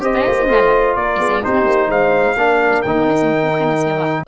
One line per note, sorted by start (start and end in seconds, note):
0.00 0.24 C4
0.00 0.47 G4
0.00 0.96 C5
0.00 0.95 D#5
0.27 0.48 A#3
0.48 0.95 A3
0.48 1.41 F4
0.95 1.18 A#3
0.95 1.19 A#4
0.95 1.42 D5
1.18 1.41 B3
1.18 1.42 G#4
1.41 1.65 C4
1.41 2.36 D#4
1.41 1.88 G4
1.41 1.90 C5
1.65 1.88 A#3
1.88 2.35 G#3
1.88 2.35 C5
1.88 2.81 F5
2.35 2.83 A#3
2.35 2.85 D4
2.35 4.23 A#4
2.81 4.23 D#3
2.81 4.23 D#4
2.81 4.23 G5